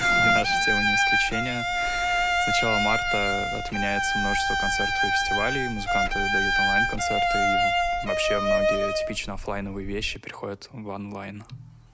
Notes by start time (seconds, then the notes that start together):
0.00 F5
0.43 G5
1.32 F5
3.73 G5
5.86 F5
6.10 G5
6.97 F5
8.06 D#5